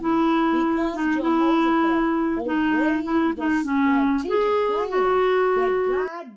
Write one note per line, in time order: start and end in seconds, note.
0.00 0.91 E4
0.93 1.20 D#4
1.20 2.42 E4
2.45 3.03 D#4
3.03 3.33 E4
3.37 3.63 D#4
3.63 4.24 C#4
4.27 4.88 G#4
4.88 6.08 F#4